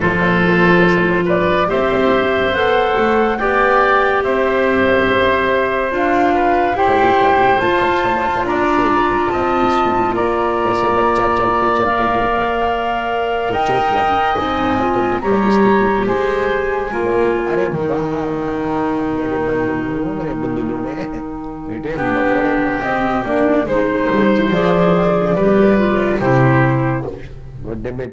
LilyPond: <<
  \new Staff \with { instrumentName = "flute" } { \time 4/4 \tempo 4 = 71 c''4. d''8 e''4 fis''4 | g''4 e''2 f''4 | g''4 a''4 ais''4 a''4 | ais''2 f''2 |
g''4 gis''4 ais''4 gis''4~ | gis''4 g''2.~ | g''2. dis''8 d''8 | c''4 d''2 c''4 | }
  \new Staff \with { instrumentName = "oboe" } { \time 4/4 a'4. b'8 c''2 | d''4 c''2~ c''8 b'8 | c''2 d''4 dis''4 | d''1 |
dis''2 cis''4 c''4 | ais'1~ | ais'2 g'2 | c''2 b'4 g'4 | }
  \new Staff \with { instrumentName = "clarinet" } { \time 4/4 f'2 g'4 a'4 | g'2. f'4 | g'4 f'2.~ | f'2 ais'2~ |
ais'4 dis'8 f'8 g'2 | f'4 dis'2.~ | dis'2 d'4 c'8 d'8 | dis'4 gis'4 g'8 f'8 e'4 | }
  \new Staff \with { instrumentName = "double bass" } { \time 4/4 f2 c'4 b8 a8 | b4 c'2 d'4 | e'4 f'4 d'4 c'4 | ais1 |
dis'4 c'4 g4 gis4 | ais4 dis2.~ | dis2 b4 c'8 ais8 | gis8 g8 f4 g4 c4 | }
>>